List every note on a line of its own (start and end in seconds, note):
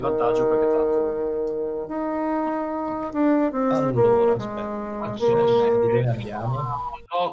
0.00 1.87 D#3
1.87 3.12 D#4
3.12 3.52 D4
3.52 3.93 C4
3.95 4.36 A#3
4.37 5.19 G#3
5.19 6.02 A#3